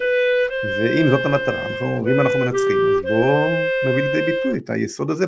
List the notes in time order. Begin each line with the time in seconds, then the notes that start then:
0.00 B4
0.49 C5
2.04 B4
2.51 G4
3.03 C5